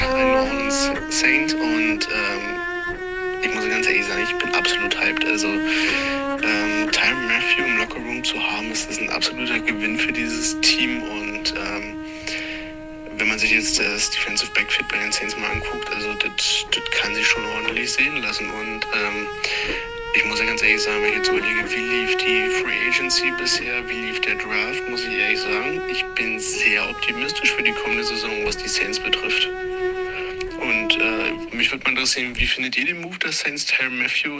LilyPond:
\new Staff \with { instrumentName = "cello" } { \time 4/4 \tempo 4 = 61 c'8 cis'8 dis'4 f'4 fis'4 | f'4 dis'4 cis'8 dis'8 f'4 | dis'1~ | dis'2 gis'2~ |
gis'4 ais'4 gis'2 | ais'4 gis'8 fis'16 f'16 fis'4 f'4 | fis'2. gis'4~ | gis'4 fis'2 e'4 | }